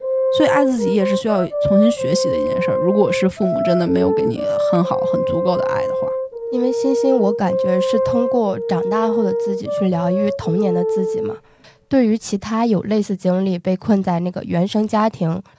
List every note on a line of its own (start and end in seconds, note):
0.00 0.74 C5
0.77 0.98 A#4
0.98 1.23 C5
1.27 1.34 D5
1.34 1.46 E5
1.50 1.97 D5
1.97 3.33 C5
3.36 3.85 E5
3.85 4.35 A4
4.36 4.82 D5
4.82 6.31 C5
6.32 7.43 A#4
7.43 8.42 C5
8.43 9.64 A#4
9.64 9.89 D5
9.91 10.41 C#5
10.42 11.41 A4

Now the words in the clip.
所以，爱自己也是需要重新学习的一件事。如果是父母真的没有给你很好、很足够的爱的话，因为欣欣，我感觉是通过长大后的自己去疗愈童年的自己嘛。对于其他有类似经历、被困在那个原生家庭